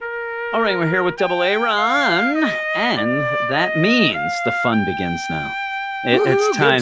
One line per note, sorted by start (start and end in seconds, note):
0.01 1.17 A#4
1.17 1.76 G5
1.76 2.34 F5
2.34 2.93 D#5
2.95 3.53 D5
3.53 4.11 D#5
4.13 4.71 F5
4.71 6.75 G5